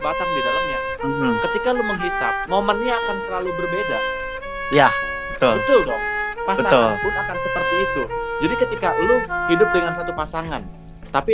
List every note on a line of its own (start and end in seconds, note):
0.00 0.98 C5
0.98 1.71 A#4
1.74 1.98 G#4
1.98 2.47 G4
2.48 3.45 A#4
3.45 4.40 C5
4.40 5.38 C#5
5.40 5.87 C5
5.87 6.35 G#4
6.35 6.84 A#4
6.85 7.32 G#4
7.32 8.06 C5
8.08 8.81 A#4
8.81 9.28 A4
9.28 10.25 F4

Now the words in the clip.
batang di dalamnya. Mhm. Ketika lu menghisap, momennya akan selalu berbeda. Ya, betul. Betul dong. Pasangan Betul. pun akan seperti itu. Jadi ketika lu hidup dengan satu pasangan, tapi